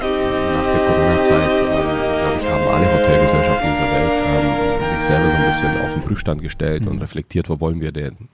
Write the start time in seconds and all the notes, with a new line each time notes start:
0.00 C4 D#4 G4 D#5
1.80 A#3
2.39 G#3 C5 F5
3.59 A#3 D4 A#4
4.79 D#3 A#3 G5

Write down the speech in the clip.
nach der Corona-Zeit, ähm, glaube ich, haben alle Hotelgesellschaften dieser Welt ähm, sich selber so ein bisschen auf den Prüfstand gestellt mhm. und reflektiert, wo wollen wir denn